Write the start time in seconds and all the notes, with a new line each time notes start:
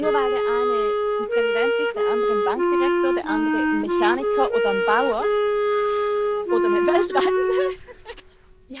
0.00 G#4
1.28 A#4
1.94 G#4
2.55 F4
3.23 D#4
3.84 F4
4.18 G#4
4.49 A#4
5.18 G#4
6.45 F4
7.08 F#4